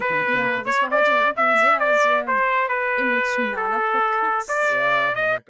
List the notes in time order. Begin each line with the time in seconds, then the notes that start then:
0.00 B4
0.65 C#5
0.90 D5
1.36 E5
1.79 D5
2.27 C5
2.68 B4
3.56 A4
4.48 D5
5.15 D#5